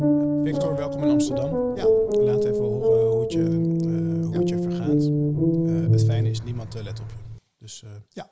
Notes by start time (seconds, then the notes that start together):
0.00 D4
0.52 C#4
1.01 D4
1.29 C#4
1.51 B3
1.81 A3
2.07 G#3
2.80 A3
3.30 E3
4.33 F3
4.83 D3
5.37 E3
5.85 A2